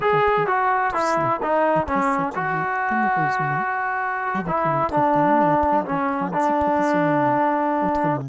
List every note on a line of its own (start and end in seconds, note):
0.00 0.47 G#4
0.47 0.93 F#4
0.93 1.40 E4
1.42 1.86 D#4
1.86 2.33 C#4
2.34 4.45 F#4
4.47 4.91 E4
4.91 5.84 D4
5.85 6.32 C#4
6.33 8.20 D4